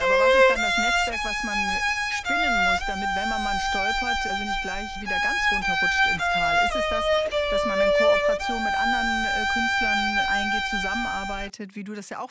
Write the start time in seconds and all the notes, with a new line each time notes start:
0.00 C5
0.55 F5
1.12 G#5
2.24 F5
2.80 G5
5.05 G#5
5.61 G5
6.18 F5
6.70 D#5
7.31 D5
8.39 G5